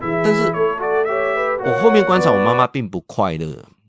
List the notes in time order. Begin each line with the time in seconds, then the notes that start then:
0.00 E3 E4 G#4 E5
0.53 A3 A4 C#5
0.78 F#4 D5
1.04 G4 C#5 E5
1.35 B4
1.58 A#3 F#4 C#5 F#5
2.12 B3 B4 D5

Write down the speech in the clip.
但是我后面观察，我妈妈并不快乐